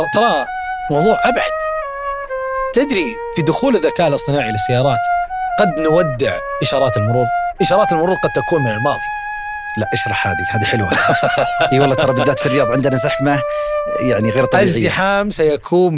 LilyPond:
\new Staff \with { instrumentName = "flute" } { \time 4/4 \tempo 4 = 131 gis''4 fis''4 f''4 dis''4 | cis''4 c''4 ais'2~ | ais'4. fis''4 f''4 fis''8 | f''8 dis''4 cis''4 dis''4 f''8~ |
f''8 g''4 gis''2~ gis''8~ | gis''4. g''2~ g''8 | f''2 c''4 d''4 | e''4 d''2 c''4 | }